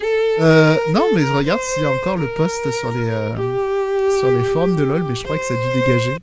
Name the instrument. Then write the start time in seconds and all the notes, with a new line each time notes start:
violin
0.00 A4
0.47 A#4
0.96 A4
1.19 A#4
1.44 C5
2.16 A#4
3.35 G4
5.24 C5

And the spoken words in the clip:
Euh, non, mais je regarde s'il y a encore le post sur les, euh, sur les forums de LoL, mais je crois que ça a dû dégager.